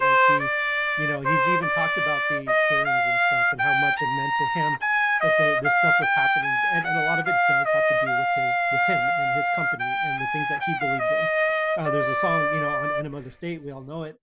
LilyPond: \new Staff \with { instrumentName = "trumpet" } { \time 4/4 \tempo 4 = 147 c''4 d''2 c''4 | d''2 dis''4 f''4~ | f''8. g''4 ais''2 gis''16~ | gis''8. dis''4 f''4 g''4 gis''16~ |
gis''8. fis''4 f''4 dis''4 f''16~ | f''1 | g''4 gis''4 g''8 f''8 dis''4~ | dis''4 d''2. | }